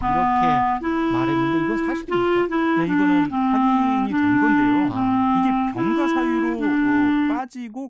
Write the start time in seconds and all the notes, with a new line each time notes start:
0.01 B3
0.80 E4
2.08 F4
2.48 E4
2.86 D4
3.29 C4
4.09 D4
4.92 C4
5.74 E4
6.58 D4